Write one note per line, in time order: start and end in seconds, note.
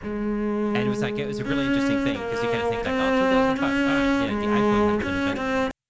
0.03 1.44 G#3
1.44 2.15 C#4
2.15 2.85 A#3
2.85 3.56 C4
3.56 4.28 C#4
4.29 5.00 G#3
5.03 5.36 C#4
5.36 5.71 C4